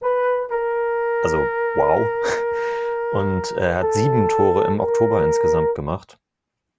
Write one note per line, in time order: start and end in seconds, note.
0.01 0.50 B4
0.50 3.80 A#4
3.80 4.78 A4
4.78 5.76 A#4